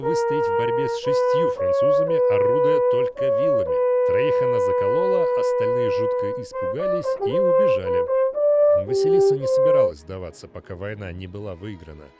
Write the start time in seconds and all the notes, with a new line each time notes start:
0.02 A#4
1.03 B4
1.56 C#5
2.07 B4
3.15 C#5
3.65 B4
6.51 C5
6.78 D5
7.03 C5
7.20 G4
7.30 C5
7.83 B4
8.07 C5
8.33 D5
8.86 G4
9.40 C5